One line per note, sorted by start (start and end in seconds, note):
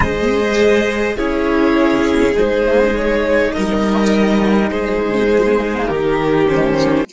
0.00 1.16 G#3
0.00 1.17 G#4
0.00 1.16 C5
0.00 1.16 D#5
1.16 2.34 C#4
1.16 2.34 E4
1.16 3.52 G#4
1.16 2.34 C#5
2.34 3.51 G#3
2.34 6.46 D#4
2.34 2.96 C5
2.96 3.51 C#5
3.51 4.71 A#4
3.51 4.69 D#5
3.58 4.70 G3
4.70 5.88 G#3
4.70 5.87 G#4
4.70 5.87 C5
5.87 7.05 D#3
5.87 7.05 G4
5.87 6.47 A#4
6.47 7.05 C#4
6.47 7.05 C5